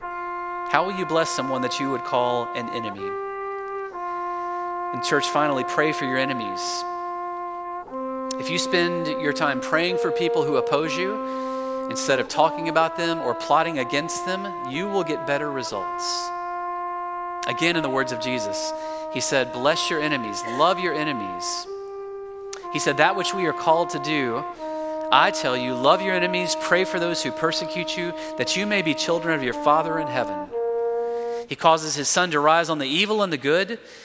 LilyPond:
\new Staff \with { instrumentName = "trombone" } { \time 4/4 \tempo 4 = 61 f'2. g'4 | f'1 | c'2 ais4 c'4~ | c'8 d'8 e'4 f'4 e'4 |
f'2 dis'2 | f'2 g'4 f'4~ | f'4 dis'2.~ | dis'2 d'4 ais4 | }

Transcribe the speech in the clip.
How will you bless someone that you would call an enemy? And, church, finally, pray for your enemies. If you spend your time praying for people who oppose you, instead of talking about them or plotting against them, you will get better results. Again, in the words of Jesus, he said, Bless your enemies, love your enemies. He said, That which we are called to do, I tell you, love your enemies, pray for those who persecute you, that you may be children of your Father in heaven. He causes his sun to rise on the evil and the good,